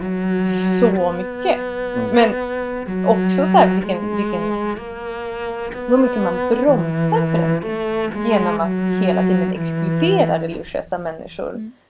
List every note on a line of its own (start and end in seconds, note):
0.00 0.95 F#3
0.96 2.86 B3
2.86 3.81 F#3
3.83 4.76 G#3
4.76 5.71 A#3
5.73 6.68 B3
6.68 7.61 E3
7.61 8.09 A3
8.14 8.60 G#3
8.60 9.55 F#3
9.55 10.51 E3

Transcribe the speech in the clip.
så mycket. Mm. Men också så här vilken, vilken vad mycket man bromsar förändring genom att hela tiden exkludera religiösa människor Mm.